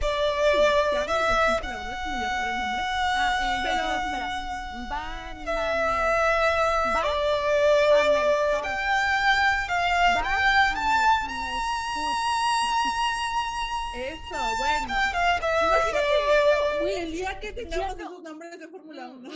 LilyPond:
\new Staff \with { instrumentName = "violin" } { \time 4/4 \tempo 4 = 113 d''2 e''4 fis''4~ | fis''1~ | fis''2~ fis''16 e''4.~ e''16~ | e''4~ e''16 d''2~ d''8.~ |
d''16 g''2 f''4 g''8.~ | g''16 a''4 ais''2~ ais''8.~ | ais''2. a''4 | g''8 f''8 e''4 d''2 | }